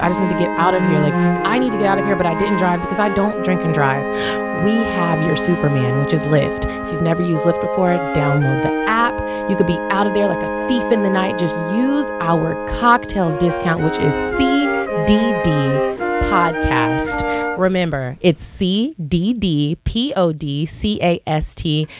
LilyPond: <<
  \new Staff \with { instrumentName = "trumpet" } { \time 4/4 \tempo 4 = 109 c''2. cis''4 | c''4 cis''4 dis''2~ | dis''1~ | dis''2~ dis''16 f''4 g''8.~ |
g''16 gis''2.~ gis''8.~ | gis''1~ | gis''8 g''8 fis''4 f''4 dis''4~ | dis''4 f''4 g''4 f''4 | }
  \new Staff \with { instrumentName = "horn" } { \time 4/4 gis'1~ | gis'4. g'8 gis'2~ | gis'1~ | gis'4~ gis'16 c''4 cis''8 c''8 ais'8.~ |
ais'16 c''2.~ c''8.~ | c''1 | cis''4 gis'4. ais'8 c''4~ | c''4 ais'2. | }
  \new Staff \with { instrumentName = "saxophone" } { \time 4/4 dis'2 f'8. fis'16 f'4 | dis'4 cis'4 c'2~ | c'1~ | c'4~ c'16 gis'2 dis'8.~ |
dis'1~ | dis'1 | f'4 dis'4 f'8 g'8 gis'4~ | gis'8 g'8 f'4 dis'4 d'4 | }
  \new Staff \with { instrumentName = "cello" } { \time 4/4 gis4 fis4 f8 dis8 cis4 | gis4 ais4 gis2~ | gis1~ | gis2~ gis16 cis'4 dis'8.~ |
dis'16 gis2.~ gis8.~ | gis1 | ais4 c'4 cis'4 gis4 | c'4 d'4 dis'4 ais4 | }
>>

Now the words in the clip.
I just need to get out of here. Like, I need to get out of here, but I didn't drive because I don't drink and drive. We have your Superman, which is Lyft. If you've never used Lyft before, download the app. You could be out of there like a thief in the night. Just use our Cocktales discount, which is CDD podcast. Remember, it's C D D P O D C A S T.